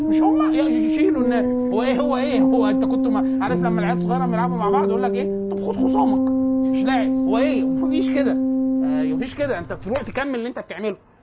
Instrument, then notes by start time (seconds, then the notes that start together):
tuba
0.00 D#4
1.16 B3
2.31 C4
3.48 F3
4.61 G3
5.76 C4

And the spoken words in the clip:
مش هم؟ يشيلوا الناس. هو إيه؟ هو إيه؟ هو أنت كنت عارف لما العيال صغيرة بيلعبوا مع بعض يقول لك إيه؟ طب خد خصامك. مش لاعب. هو إيه؟ مفيش كده. آه مفيش كده. أنت تروح تكمل اللي أنت بتعمله.